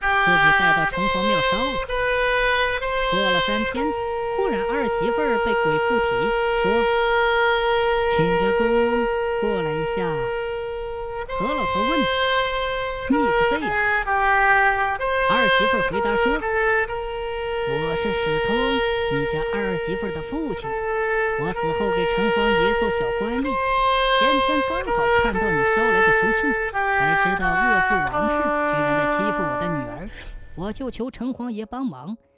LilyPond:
\new Staff \with { instrumentName = "oboe" } { \time 4/4 \tempo 4 = 64 g'4 c''4 b'4 c''4 | ais'1~ | ais'1 | c''2 ais'8 gis'8 g'4 |
c''4 ais'8 a'8 ais'2~ | ais'2 a'4 ais'4~ | ais'4 c''4. ais'8 a'4~ | a'8 g'8. fis'8. d'2 | }